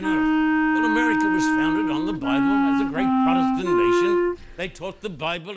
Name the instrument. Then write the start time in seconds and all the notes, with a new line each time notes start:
clarinet
0.00 D#4
2.19 C#4
2.92 C4
3.62 F4